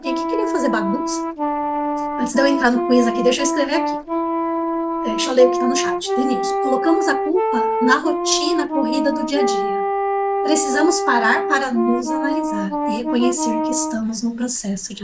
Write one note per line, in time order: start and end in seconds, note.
0.00 1.33 E4
1.34 2.31 D4
2.31 2.64 E4
2.70 3.34 F4
3.34 3.68 E4
3.68 4.02 D4
4.03 5.34 E4
5.34 6.00 F4
6.03 7.32 G4
7.32 7.98 A4
8.00 8.66 F4
8.66 9.32 D#4
9.32 11.65 G4
11.71 12.02 F4
12.02 12.67 D#4
12.67 13.00 D4
13.01 13.17 D#4
13.17 13.34 F4
13.34 14.00 D#4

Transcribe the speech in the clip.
quem que queria fazer bagunça? Antes de eu entrar no quiz aqui, deixa eu escrever aqui. É, deixa eu ler o que está no chat. Denilson, colocamos a culpa na rotina corrida do dia a dia. Precisamos parar para nos analisar e reconhecer que estamos no processo de